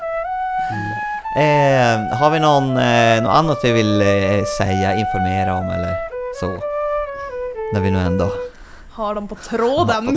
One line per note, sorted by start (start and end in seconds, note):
0.00 0.24 E5
0.24 0.71 F#5
0.71 1.20 G#5
1.23 1.68 A5
1.68 2.66 F#5
2.67 3.40 E5
3.42 4.64 D5
4.64 5.60 F#5
5.60 6.09 E5
6.10 6.33 B4
6.33 6.57 C#5
6.60 7.06 D5
7.06 7.29 C#5
7.29 7.53 B4
7.54 8.02 A4
8.02 8.51 B4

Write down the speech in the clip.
Eh, har vi någon, eh, något annat vi vill eh, säga, informera om eller så? När vi nu ändå Har dem på på tråden.